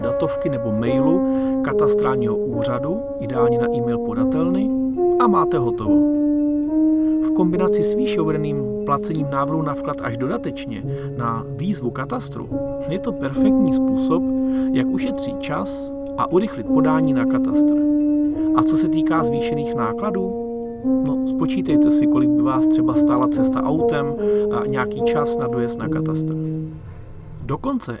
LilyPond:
\new Staff \with { instrumentName = "tuba" } { \time 4/4 \tempo 4 = 72 cis'4 c'4 gis4 cis'4 | ais4 c'4 f'4 d'4 | dis'4 gis2 cis'4~ | cis'4 cis2 cis'4 |
c'2 cis'2 | c'4 d'4 dis'4 ais4~ | ais4 c'4 d'4 dis'8 d'8 | c'8 ais8 gis4 ais4 dis4 | }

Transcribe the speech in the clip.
datovky nebo mailu katastrálního úřadu, ideálně na e-mail podatelny, a máte hotovo. V kombinaci s výše uvedeným placením návrhu na vklad až dodatečně na výzvu katastru je to perfektní způsob, jak ušetřit čas a urychlit podání na katastr. A co se týká zvýšených nákladů, no spočítejte si, kolik by vás třeba stála cesta autem a nějaký čas na dojezd na katastr. Dokonce